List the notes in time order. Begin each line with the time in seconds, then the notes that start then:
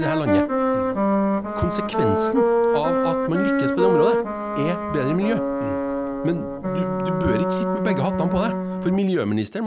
0.00 D#4
0.25 D4
0.47 C4
0.94 G3
1.43 G#3
1.91 A3
2.34 A#3
2.82 C4
3.33 C#4
3.77 A#3
4.23 G#3
5.19 C#3
6.62 F#3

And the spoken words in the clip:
dette landet. Mm. Konsekvensen av at man lykkes på det området, er bedre miljø. Mm. Men du, du, bør ikke sitte med begge hattene på deg. For miljøministeren